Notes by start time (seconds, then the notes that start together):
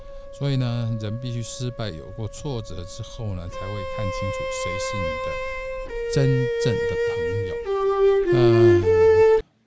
0.00 C#5
3.52 C5
5.89 A#4
7.65 G4
8.24 F4
8.82 A4